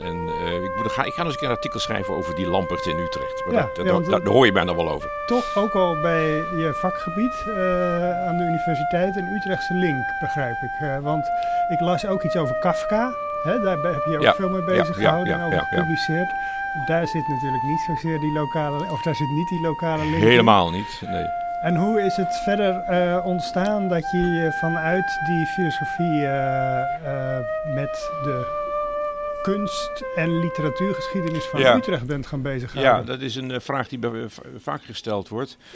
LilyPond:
\new Staff \with { instrumentName = "flute" } { \time 4/4 \tempo 4 = 60 ais'8 c''8 d''4 c''2~ | c''4 d''2 dis''4 | f''4 g''2 f''4 | dis''4 d''2 g''4~ |
g''4 a''4 ais''2~ | ais''4 f''2. | g''2 f''4 dis''4 | d''2 c''2 | }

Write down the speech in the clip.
En uh, ik, moet, ga, ik ga nog eens een, artikel schrijven over die Lampert in Utrecht. Maar ja, dat, ja, dat, daar hoor je bijna wel over. Toch ook al bij je vakgebied uh, aan de universiteit een Utrechtse link, begrijp ik. want ik las ook iets over Kafka. Hè, daar heb je ook Ja, veel mee bezig gehouden en over gepubliceerd. Daar zit natuurlijk niet zozeer die lokale, of daar zit niet die lokale link in. Helemaal niet, nee. En hoe is het verder eh, ontstaan dat je je vanuit die filosofie eh, eh, met de kunst- en literatuurgeschiedenis van Ja. Utrecht bent gaan bezighouden? Ja, dat is een vraag die bij- vaak gesteld wordt.